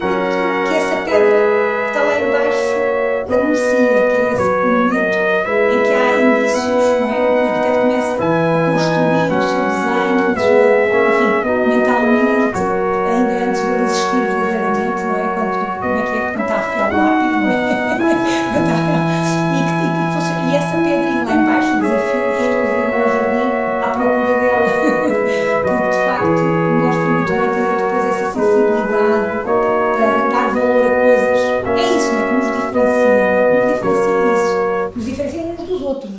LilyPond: <<
  \new Staff \with { instrumentName = "trumpet" } { \time 4/4 \tempo 4 = 55 fis''4 e''2 dis''4 | cis''8 dis''8 e''4 fis''4. gis''8~ | gis''8 fis''4 e''4 dis''4 cis''8~ | cis''2~ cis''8 dis''8 e''8 fis''8~ |
fis''8 gis''2. fis''8 | e''2 dis''4 e''8 dis''8 | cis''2 b'4 cis''4 | dis''4 e''4 dis''4 cis''4 | }
  \new Staff \with { instrumentName = "horn" } { \time 4/4 ais'4 b'4 cis''4 b'4~ | b'8 ais'8 b'2.~ | b'4 ais'8 gis'4 fis'8 gis'8 ais'8~ | ais'2~ ais'8 b'4.~ |
b'1 | cis''2 b'2~ | b'4 ais'4 gis'4 fis'4~ | fis'1 | }
  \new Staff \with { instrumentName = "trombone" } { \time 4/4 cis'4 gis'4 fis'2~ | fis'4 e'4. dis'4 e'8 | dis'8 cis'4 b8 cis'8 dis'8 e'8 fis'8~ | fis'2. e'8 fis'8 |
dis'8 e'2. fis'8 | gis'4 fis'2 e'8 fis'8 | gis'4 fis'4 dis'8 e'8 dis'8 cis'8 | b4 cis'4 b4 ais4 | }
  \new Staff \with { instrumentName = "tuba" } { \time 4/4 fis4 gis4 ais4 b4 | fis4 gis4 b4. e8~ | e8 fis4 gis8 ais8 b4 fis8~ | fis2~ fis8 b8 cis'8 dis'8 |
b8 e'8 e2 e'8 dis'8 | cis'8 b8 ais4 b8 ais8 gis8 fis8 | e4 fis4 gis4 ais4 | b4 ais4 b4 fis4 | }
>>